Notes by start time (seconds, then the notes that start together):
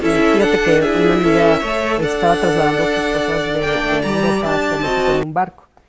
0.00 C#4 E4 A4 E5
0.40 D4 F#5
0.81 E4 G#4 E5
1.22 C#4 A4
1.59 A3 A4 C#5
2.00 D4 D5 F#5
3.60 A#3 D4 G5
3.82 A3
4.02 G3 G4 A#5
4.44 D4 A5
4.81 C4 F#4 D#5